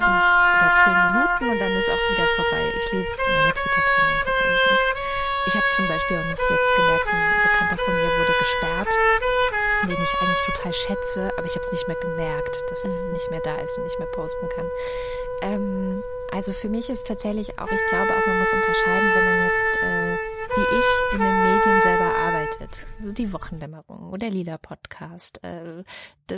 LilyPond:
\new Staff \with { instrumentName = "oboe" } { \time 4/4 \tempo 4 = 85 f'2 ais'2~ | ais'8 c''8 cis''4 c''4 cis''4~ | cis''4 b'4 gis'4 b'4~ | b'8 a'8 b'8 gis'8 cis''4 b'4~ |
b'1~ | b'1~ | b'4 a'2.~ | a'4 b'4 a'2 | }